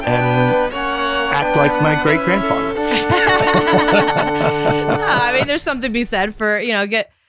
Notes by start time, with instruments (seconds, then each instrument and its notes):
0.00 cello B3, trombone D4, oboe G5
0.09 violin B4
0.71 cello A#3, trombone C#4, violin C#5, oboe F#5
1.38 cello B3, trombone D4, violin B4, oboe G5
1.73 oboe F#5
2.06 cello C#4, trombone E4, oboe E5
2.40 violin A4
2.75 trombone D4, cello D4, oboe F#5
4.07 cello D3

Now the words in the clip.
and act like my great grandfather. no, I mean, there's something to be said for you know get